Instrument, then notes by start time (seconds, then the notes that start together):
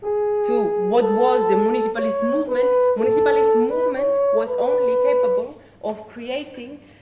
horn
0.02 G#4
0.99 A4
1.96 C#5
2.47 B4
2.96 A4
3.69 B4
3.96 C#5
4.46 B4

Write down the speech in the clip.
to what was the municipalist movement, municipalist movement was only capable of creating